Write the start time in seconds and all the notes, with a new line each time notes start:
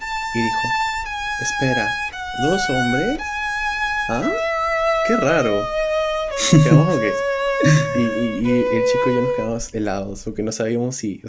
0.00 A5
1.05 G#5
2.12 F#5
3.18 G#5
4.22 E5
5.27 D#5
6.30 C#5
8.44 B4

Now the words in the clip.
y dijo, espera, ¿dos hombres? ¿Ah? Qué raro. Quedamos como que... Y, y, y, el chico y yo nos quedamos helados porque no sabíamos si, o